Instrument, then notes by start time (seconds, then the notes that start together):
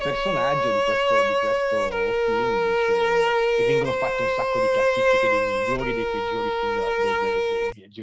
violin
0.00 C#5
1.90 A#4
3.84 C5
5.78 A#4